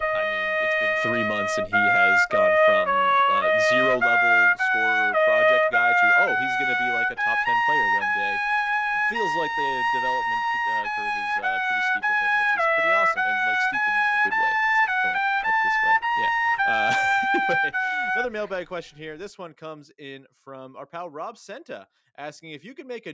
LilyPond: \new Staff \with { instrumentName = "trumpet" } { \time 4/4 \tempo 4 = 105 dis''2. f''4 | dis''4 cis''4 dis''4 f''4 | fis''4 dis''4 f''4 fis''4~ | fis''8 gis''8 ais''4 gis''2 |
ais''2. gis''4 | fis''4 gis''4 e''4 fis''4 | gis''4 a''4 fis''8 g''8 a''4 | ais''4 g''2 fis''4 | }